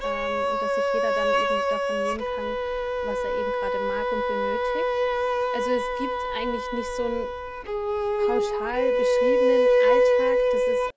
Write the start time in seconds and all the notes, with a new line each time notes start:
0.00 C#5
2.19 B4
7.66 G#4
8.73 B4